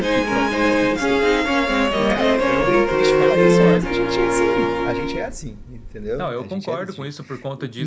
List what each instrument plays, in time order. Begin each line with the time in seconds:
0.00 cello G#3, viola D#4, violin C5 G#5
0.26 viola C#4, violin A#4
0.50 viola D#4, violin C5
0.95 viola C#4, cello C#4, violin F5
1.01 violin G#4
1.22 cello C4, viola D#4
1.44 cello A#3, viola C#4, violin C#5
1.66 cello G#3, viola C4
1.90 cello G3, viola A#3, violin D#5
2.15 cello A3, viola C4, violin C5
2.39 cello A#3, viola C#4, violin C#5
2.64 viola F4, violin A#4
2.86 cello D#3, viola F#4, violin C5
3.33 cello F3, viola F4, violin A4
3.60 viola D#4
3.81 cello A#2, viola C#4, violin F4 A#4